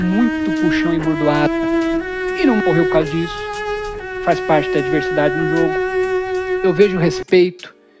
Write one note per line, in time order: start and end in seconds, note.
0.00 0.99 D#4
1.03 2.00 E4
2.00 3.00 F#4
3.01 3.99 G#4
3.99 7.23 F#4